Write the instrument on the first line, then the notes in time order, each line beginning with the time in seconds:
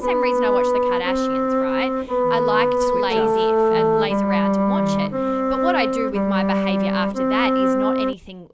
bassoon
0.00 B3
1.03 C4
2.08 B3
3.08 A3
4.08 G3
5.10 C4
6.13 G3
7.13 C4